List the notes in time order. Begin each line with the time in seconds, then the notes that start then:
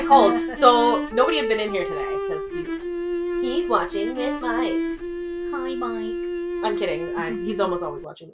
0.00 E4
0.57 D4
1.10 A4
1.67 G4
2.50 F4
2.66 E4
2.79 F4
3.91 E4
4.15 D4
4.41 E4
4.99 F4